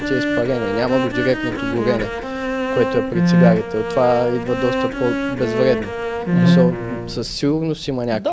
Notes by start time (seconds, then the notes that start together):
0.00 D4
0.45 A#3
0.88 C4
1.11 D4
1.31 D#4
1.55 C#4
1.77 G#3
2.02 A#3
2.22 C4
3.14 F3
3.57 A#3
4.46 C4
4.92 C#4
5.38 A3
5.83 A#3
6.26 F3
6.70 A#2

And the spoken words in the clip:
тия изпарения. Няма го директното горене, което е при цигарите. От това идва доста по-безвредно. Мисъл, със сигурност има някаква